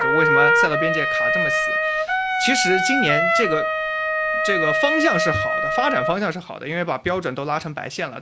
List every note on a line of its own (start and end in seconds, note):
0.00 0.68 A#4
0.70 2.06 D#5
2.07 3.08 F#5
3.08 3.42 E5
3.43 6.15 D#5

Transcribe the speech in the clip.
这为什么赛道边界卡这么死？其实今年这个。这个方向是好的，发展方向是好的，因为把标准都拉成白线了。